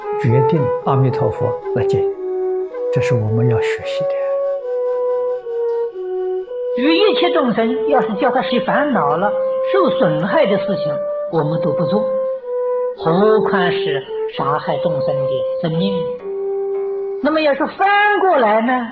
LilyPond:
\new Staff \with { instrumentName = "horn" } { \time 4/4 \tempo 4 = 111 gis'8 a'8 b'8 gis'8 a'8 b'8 g'4 | fis'4 b'4 a'4 cis''4~ | cis''8 b'4. ais'4 fis'4 | b'2 a'4 b'8 c''8 |
d''8 b'8 c''2 d''4~ | d''4 c''2 b'4 | g'2 a'8 b'8 c''4~ | c''4 b'4 g'2 | }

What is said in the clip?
决定阿弥陀佛来接。这是我们要学习的。与一切众生，要是叫他起烦恼了、受损害的事情，我们都不做，何况是杀害众生的生命？那么要是翻过来呢？